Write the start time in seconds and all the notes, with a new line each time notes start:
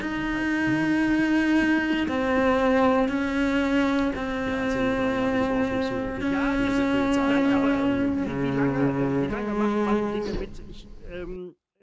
0.00 D#4
2.08 C4
3.08 C#4
4.15 C4
6.21 C#4
8.26 C#3
9.29 G#3